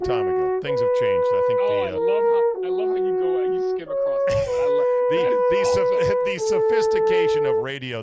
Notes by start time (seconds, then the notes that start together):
0.00 F#4
0.65 B4
1.93 A#4
2.54 F#4
3.86 C#5
4.47 B4
6.37 A4